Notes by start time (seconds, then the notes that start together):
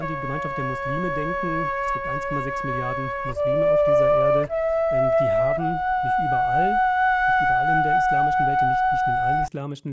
0.00 C#5
3.34 D5
4.48 E5
5.58 F#5